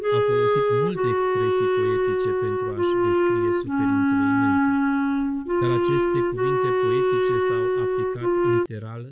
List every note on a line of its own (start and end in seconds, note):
0.00 0.91 G#4
0.93 2.75 F#4
2.75 3.64 F4
3.64 5.45 C#4
5.45 6.34 F4
6.34 8.16 F#4
8.21 8.66 F4